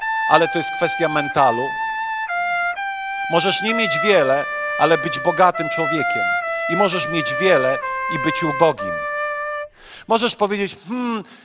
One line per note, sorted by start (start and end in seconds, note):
0.00 0.43 A5
0.43 1.35 G5
1.36 2.28 A5
2.28 2.74 F5
2.75 3.67 G5
3.67 4.12 E5
4.12 5.50 D5
5.53 5.97 E5
5.97 6.42 F5
6.42 6.88 E5
6.91 7.82 D5
7.82 8.74 C5
8.77 9.70 D5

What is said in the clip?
ale to jest kwestia mentalu? Możesz nie mieć wiele, ale być bogatym człowiekiem. I możesz mieć wiele i być ubogim. Możesz powiedzieć, hmm,